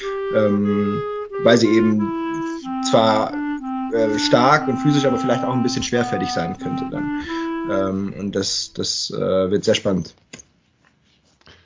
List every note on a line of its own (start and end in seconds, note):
0.00 0.61 G4
0.61 1.27 G#4
1.30 1.61 G4
1.61 1.94 F4
1.96 2.60 E4
2.60 3.26 C4
3.27 3.59 D4
3.59 3.91 C4
3.91 4.56 D4
4.56 5.87 C4
5.90 6.56 B3
6.58 6.91 C4
6.91 7.24 D4
7.24 7.90 E4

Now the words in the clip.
Ähm, weil sie eben zwar äh, stark und physisch, aber vielleicht auch ein bisschen schwerfällig sein könnte dann. Ähm, und das, das äh, wird sehr spannend.